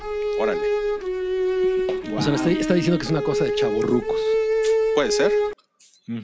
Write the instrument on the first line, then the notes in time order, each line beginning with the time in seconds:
viola
0.00 G#4
1.00 F#4
2.03 D#4
3.03 G#4
4.02 A4
5.01 G#4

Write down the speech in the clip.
Órale. O sea, está, está diciendo que es una cosa de chavorrucos. Puede ser.